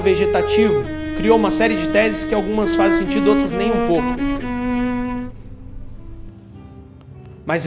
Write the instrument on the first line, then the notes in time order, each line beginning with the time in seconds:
viola
0.00 G#4
0.83 D#4
2.63 E4
3.05 C#4
3.49 A#3
3.95 B3
4.18 C#4
4.41 B3